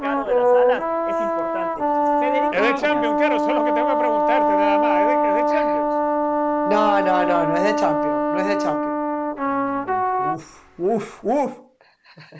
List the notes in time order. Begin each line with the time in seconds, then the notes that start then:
0.00 C#4
0.26 B3
0.77 E4
1.78 D4
2.56 C#4
2.83 D4
9.37 C#4
9.87 F#4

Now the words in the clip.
Caro de las Alas es importante. Federico es de Champions, Caro, eso es lo que tengo que preguntarte nada más. ¿Es de, es de Champions? No, no, no, no es de Champions. No es de Champions. Mm, uf, uf, uf.